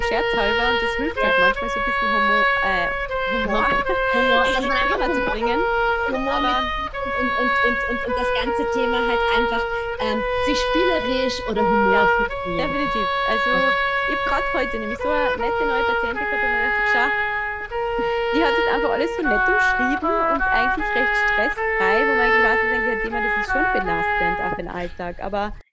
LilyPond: \new Staff \with { instrumentName = "oboe" } { \time 4/4 \tempo 4 = 78 ais'4. c''8 cis''2 | c''8 cis''8 c''4 cis''8 b'8 ais'4 | dis''4 cis''4. b'8 ais'4~ | ais'4 b'2 ais'4 |
cis''2.~ cis''8 b'8 | ais'4 gis'2 ais'4~ | ais'4 fis'4 e'8 fis'8 gis'4 | a'2 gis'8 fis'8 gis'4 | }